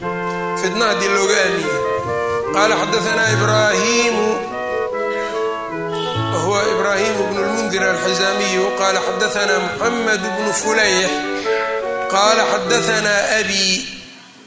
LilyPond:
<<
  \new Staff \with { instrumentName = "trumpet" } { \time 4/4 \tempo 4 = 147 c''2 d''4 dis''4 | f''8 dis''8 d''4 c''2 | ais'4 cis''2 dis''4 | e''4 cis''4 b'8 a'4. |
cis''4 e''8 gis''8 fis''4 dis''4~ | dis''2. f''4 | fis''4 a''4 gis''4 fis''4 | e''4 fis''4 dis''4 e''4 | }
  \new Staff \with { instrumentName = "horn" } { \time 4/4 a'2 ais'2 | c''4 ais'2 a'4 | f'4 ais'2 b'4~ | b'4 a'4 gis'4 e'4 |
a'4 b'4 cis''4 b'4~ | b'1 | ais'4 cis''4 b'4 a'8 b'8 | cis''2 b'2 | }
  \new Staff \with { instrumentName = "trombone" } { \time 4/4 f'2. g'4 | f'2 g'4 f'8 dis'8 | cis'4 f'4 fis'2 | e'2~ e'8. b16 cis'4 |
e'4. dis'8 cis'4 fis'4~ | fis'2. gis'4 | cis'4 fis'8 e'8 d'8 e'8 fis'8 g'8 | a'4 fis'2 g'4 | }
  \new Staff \with { instrumentName = "tuba" } { \time 4/4 f2 ais4 a8 g8 | a4 ais4 dis4 f4 | ais,4 ais4 fis4 b8 a8 | gis4 a4 e4 a,4 |
a4 gis4 ais4 b4~ | b2 ais4 gis4 | fis2 b8 cis'8 d'4 | a4 ais4 b4 e4 | }
>>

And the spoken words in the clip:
Fidna haddii looga aamin yahay. Qaala xadaanaa ibraahimu wahuwa ibraahimu bnu lmundir alxizaamiyu qaala xadaanaa muxamed bnu fulayx qaala xadaanaa abi